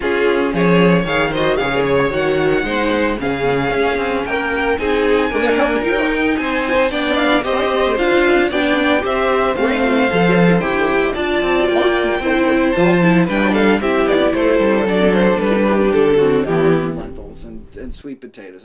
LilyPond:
<<
  \new Staff \with { instrumentName = "violin" } { \time 4/4 \tempo 4 = 113 gis'4 cis''4 f''8 dis''8 f''8 cis''8 | fis''2 f''2 | g''4 gis''2 g''4 | gis''4 g''8 f''8 dis''4 f''4 |
g''4 e''4 f''2 | g''4 a''4 g''2 | a''4 g''8 f''8 e''8 d''8 c''4 | d''8 c''8 b'4 a'4 g'4 | }
  \new Staff \with { instrumentName = "violin" } { \time 4/4 f'4 gis'4 cis''8 c''8 cis''4~ | cis''4 c''4 gis'2 | ais'4 gis'4 ais'2 | c''4 d''4 c''2 |
d''4 c''2.~ | c''4 d''2 c''4~ | c''4 b'8 a'8 g'4 a'4~ | a'4. g'4 fis'8 e'4 | }
  \new Staff \with { instrumentName = "viola" } { \time 4/4 cis'2 gis'8 fis'8 gis'4 | fis'4 dis'4 cis'2~ | cis'4 dis'4 ais4 dis'4~ | dis'4 d'4 g'4 f'4 |
d'4 g'4 c'4 a'4 | g'4 f'2 e'4 | f'8 e'8 d'4 e'2 | d'2~ d'8 c'8 b4 | }
  \new Staff \with { instrumentName = "cello" } { \time 4/4 cis'4 f4 dis4 cis4 | dis4 gis4 cis4 cis'8 c'8 | ais4 c'4 d'4 dis'4 | c'4 b4 c'4 d'4 |
b4 c'4 a4 f4 | e'4 d'8 c'8 ais4 c'4 | f4 g4 c'8 b8 a8 g8 | fis4 g4 d4 e4 | }
>>